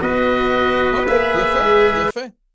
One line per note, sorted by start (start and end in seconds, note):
0.00 1.06 B3
0.00 1.05 F#4
0.00 2.11 B4
0.00 1.06 D#5
1.06 1.59 A#3
1.06 2.11 G#4
1.06 2.11 E5
1.59 2.11 G#3